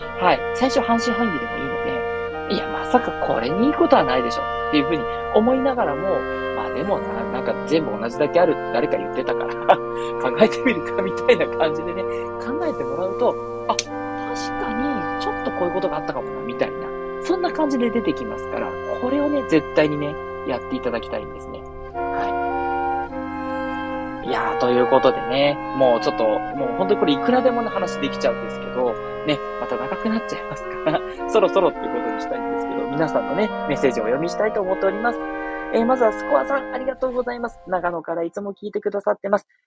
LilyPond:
<<
  \new Staff \with { instrumentName = "flute" } { \time 4/4 \tempo 4 = 52 f''2 g''4 f''4~ | f''4 dis''2 f''4 | d''1 | g''2 e''2~ |
e''2. f''8 g''8 | gis''4 g''4 gis''8 fis''8 f''4 | dis''2. f''4~ | f''4 dis''4 cis''4 c''4 | }
  \new Staff \with { instrumentName = "oboe" } { \time 4/4 d''2 dis''4 d''4~ | d''4 c''4 ais'4 c''4 | ais'1 | d''2 c''2~ |
c''2. ais'4 | c''4 cis''4 c''4 cis''4~ | cis''4 c''2 ais'8 a'8 | ais'2 gis'8 g'8 gis'4 | }
  \new Staff \with { instrumentName = "clarinet" } { \time 4/4 ais'1~ | ais'4 g'2 f'4~ | f'1 | d'2 g'2~ |
g'2. f'4 | dis'4 ais'4 dis'4 cis'4 | ais'4 gis'4. fis'8 f'8 dis'8 | cis'8 c'8 ais4 dis'2 | }
  \new Staff \with { instrumentName = "bassoon" } { \time 4/4 ais2 dis'4 ais4~ | ais4 c'4 g4 a4 | ais1 | b2 c'2~ |
c'2. cis'4 | c'4 ais4 gis4 ais4 | g4 gis2 cis'8 c'8 | ais8 gis8 g8 f8 dis4 gis4 | }
>>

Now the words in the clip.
はい。最初半信半疑でもいいので、いや、まさかこれにいいことはないでしょっていうふうに思いながらも、まあでもな、なんか全部同じだけある誰か言ってたから考えてみるかみたいな感じでね、考えてもらうと、あ、確かにちょっとこういうことがあったかもな、みたいな。そんな感じで出てきますから、これをね、絶対にね、やっていただきたいんですね。はい。いやー、ということでね、もうちょっと、もう本当にこれいくらでもの話できちゃうんですけど、ね、また長くなっちゃいますから そろそろっていうことにしたいんですけど、皆さんのね、メッセージをお読みしたいと思っております。えー、まずはスコアさん、ありがとうございます。長野からいつも聞いてくださってます。